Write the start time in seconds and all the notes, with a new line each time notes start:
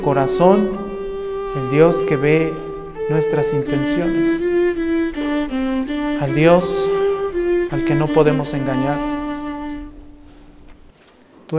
0.00 F#4
0.74 G4
2.94 A4
3.66 D4
4.02 E4
4.39 F4
4.75 E4
5.15 D4
5.49 C4
5.87 D4
6.27 E4
6.42 F4
6.59 G4
7.32 F4
7.72 E4
8.06 D4
8.23 C4
8.43 D4